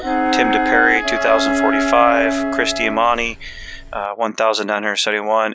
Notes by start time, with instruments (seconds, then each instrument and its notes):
0.00 bassoon C4, clarinet D#4, oboe G#4, flute F#5
1.01 clarinet C#4, bassoon C#4, flute E5
2.00 bassoon C#3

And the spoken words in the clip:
Tim DePerry, 2,045. Chris Diamani, uh, 1,971.